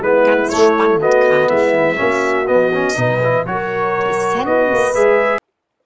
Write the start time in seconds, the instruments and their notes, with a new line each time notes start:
0.00 tuba G#3, trombone B3, horn E4, trumpet B4
0.49 trombone A3, tuba A3, trumpet C#5
0.99 trombone B3, horn F#4, trumpet D#5
1.48 tuba G#3, horn E4, trumpet E5
1.96 tuba A#3, trombone C#4, horn F#4
2.47 trombone B3, tuba B3, trumpet D#5
2.72 trombone C#4
2.95 tuba B2, trombone D#4, horn B4
3.23 trombone E4
3.45 tuba F#3, trombone F#4, horn A#4, trumpet C#5
4.44 tuba B3, horn B4, trumpet D#5
4.73 tuba A#3
4.94 tuba G#3, trombone G#4, trumpet E5